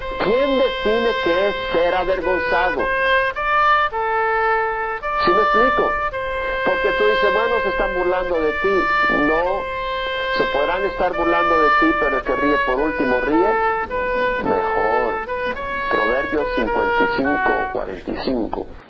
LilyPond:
\new Staff \with { instrumentName = "oboe" } { \time 4/4 \tempo 4 = 108 c''1 | b'4 c''4 d''4 a'4~ | a'4 d''2 c''4~ | c''2. d''4~ |
d''4 c''2. | d''2 cis''4 b'4 | a'4 b'4 a'4. b'8 | cis''4. b'8 ais'4 fis'4 | }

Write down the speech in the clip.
¿Quién define qué es ser avergonzado? ¿Sí me explico? Porque tú dices, bueno, se están burlando de ti. No, se podrán estar burlando de ti, pero el que ríe por último ríe mejor. Proverbios 55, 45.